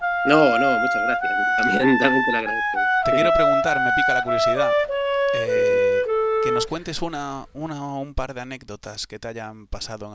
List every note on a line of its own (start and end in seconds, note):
0.00 1.20 F5
1.20 1.81 F#5
1.81 2.41 A5
2.44 2.74 G#5
2.74 3.03 F#5
3.03 3.63 E5
3.64 4.24 F#5
4.25 4.55 E5
4.55 4.85 D5
4.88 5.46 C#5
5.46 6.06 B4
6.06 6.66 A4